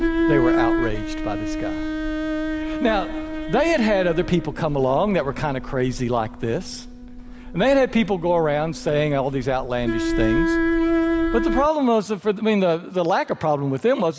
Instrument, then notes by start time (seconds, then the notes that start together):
viola
0.00 E4
0.93 D#4
4.50 B3
9.85 E4